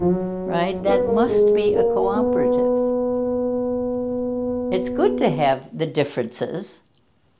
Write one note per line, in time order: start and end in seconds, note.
0.00 0.85 F#3
0.87 1.06 B3
1.06 1.28 A#3
1.28 1.70 G#3
1.74 2.14 A#3
2.14 5.53 B3